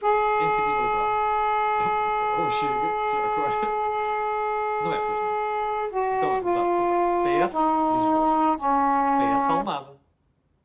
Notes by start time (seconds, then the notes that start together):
0.01 G#4
5.89 F#4
6.41 F4
7.51 D#4
8.56 C#4